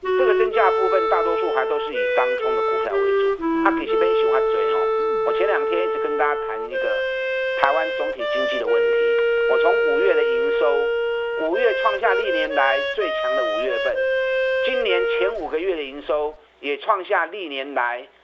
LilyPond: \new Staff \with { instrumentName = "clarinet" } { \time 4/4 \tempo 4 = 125 fis'4 a'2. | b'4 a'4 g'4 e'4 | a'1~ | a'2 c''2~ |
c''4 d''4 ais'2~ | ais'1 | c''4 ais'8 c''8 cis''4 dis''4~ | dis''8 cis''8 c''2 ais'4 | }